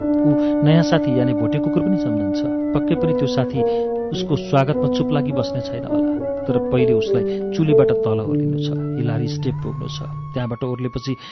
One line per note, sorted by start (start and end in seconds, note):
0.00 2.94 D4
2.94 3.53 B3
3.54 4.13 A#3
4.13 4.71 F#3
4.72 5.29 B3
5.29 5.87 C#4
5.89 6.18 D4
6.18 6.48 C#4
6.48 6.76 B3
6.76 7.05 A3
7.05 7.64 G3
7.67 8.24 A3
8.24 9.41 D3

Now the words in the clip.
ऊ नयाँ साथी यानि भोटे कुकुर पनि सम्झन्छ। पक्कै पनि त्यो साथी उसको स्वागतमा चुप लागि बस्ने छैन होला। तर पहिले उसलाई चुलीबाट तल ओर्लिनु छ हिलारी स्टेप पुग्नु छ त्यहाँबाट ओर्लेपछि